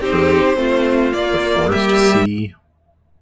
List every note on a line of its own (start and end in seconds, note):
0.00 0.56 C4
0.00 0.56 D#4
0.00 0.57 G4
0.00 1.13 C5
0.56 1.13 A3
0.56 1.12 C4
0.56 1.69 F4
1.12 2.25 A#3
1.12 1.70 A#3
1.12 1.69 D5
1.69 2.26 G3
1.69 2.26 G4
1.69 2.26 E5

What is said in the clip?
the the forest sea?